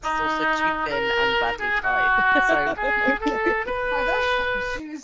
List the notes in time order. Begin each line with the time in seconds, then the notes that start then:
0.03 D#4
0.89 A#4
1.58 G#4
1.82 F#4
2.76 G#4
3.20 A4
3.65 B4